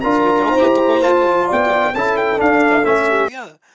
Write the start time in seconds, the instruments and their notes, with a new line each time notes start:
0.00 tuba D4, trombone F4, horn A#4, trumpet A#5
0.47 tuba D#4, horn C5
0.58 tuba E4, trombone G4
1.02 trombone F4, tuba F4, trumpet A5
1.47 tuba B3, horn D5, trumpet G5
1.93 tuba C#4, trombone E4, horn A4, trumpet A5
2.16 trumpet G5
2.37 trombone D4, tuba D4, trumpet F5
2.84 tuba A3, trombone C#4, trumpet E5
3.09 horn G4